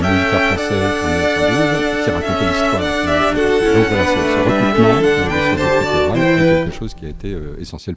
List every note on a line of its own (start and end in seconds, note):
0.00 0.56 C#4
0.00 3.07 A4
0.00 0.56 E5
0.00 0.57 G5
0.56 2.23 D4
0.56 2.20 D5
0.56 2.24 F#5
2.20 2.77 C#4
2.20 2.76 E5
2.20 2.80 E5
2.77 3.60 D4
2.77 3.34 D5
2.77 3.06 F#5
3.06 3.35 G4
3.06 3.34 E5
3.35 3.61 F#4
3.35 3.90 A4
3.35 4.46 F#5
3.61 3.91 C#4
3.61 3.89 E4
3.91 4.17 B3
3.91 4.74 D4
3.91 4.71 B4
4.17 4.45 A3
4.48 4.75 G3
4.48 5.03 E5
4.71 5.00 A3
4.71 5.01 C#4
4.71 5.27 A4
5.00 6.11 D3
5.00 5.56 D4
5.00 5.29 F#5
5.29 5.56 B4
5.29 5.56 G5
5.56 5.85 G4
5.56 5.83 C5
5.56 6.12 A5
5.83 6.12 F#4
5.83 6.11 D5
6.12 6.68 E3
6.12 6.68 E4
6.12 6.40 C5
6.12 6.71 G5
6.40 6.68 B4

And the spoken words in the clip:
militaire français en 1912 qui racontait l'histoire en pratique. Donc voilà, ce recoupement des sources écrites et orales est quelque chose qui a été essentiel